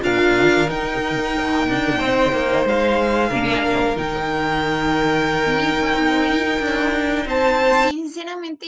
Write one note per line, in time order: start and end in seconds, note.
0.00 0.68 D4
0.00 0.66 F4
0.00 1.97 A#4
0.00 0.69 F5
0.68 3.30 D#4
0.68 1.67 D#4
0.68 2.67 G5
1.68 2.00 D4
1.97 2.32 C4
1.97 3.28 C5
2.32 2.65 A#3
2.65 3.30 G#3
2.65 3.97 F5
3.28 3.96 A#3
3.28 3.95 D4
3.28 7.24 A#4
3.95 5.93 D#3
3.95 7.90 D#4
3.95 7.27 G5
5.93 6.59 D#4
6.59 7.25 D4
7.25 7.91 C4
7.25 7.91 C5
7.25 7.91 A5